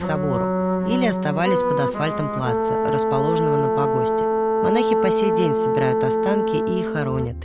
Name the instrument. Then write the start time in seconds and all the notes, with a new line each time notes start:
bassoon
0.00 F#3
1.42 B3
1.93 G#3
2.43 A3